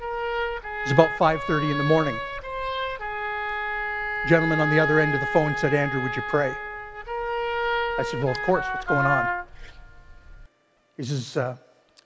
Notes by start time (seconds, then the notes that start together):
0.00 A#4
0.63 G#4
1.21 C#5
2.42 C5
2.99 G#4
7.06 A#4
8.25 G#4
8.52 F#4
8.86 F4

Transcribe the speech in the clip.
It was about 5:30 in the morning. gentleman on the other end of the phone said, "Andrew, would you pray?" I said, Well, of course, what's going on? He says, uh,